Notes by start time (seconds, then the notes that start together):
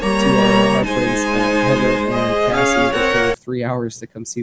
0.00 G3 A#3 C#5 A#5
0.82 G#3 D#4 C5 G#5
2.10 G#4 D#5
2.50 C#4 C#5 F5
2.92 C4 A#4 F#5
3.14 A#3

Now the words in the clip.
to our our friends uh, Heather and Cassie that drove three hours to come see